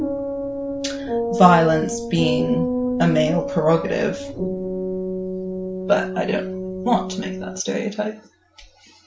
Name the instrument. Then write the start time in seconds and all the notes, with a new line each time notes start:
tuba
0.00 C#4
1.07 A#3
2.17 B3
3.25 C#4
4.38 F#3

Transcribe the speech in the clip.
violence being a male prerogative, but I don't want to make that stereotype.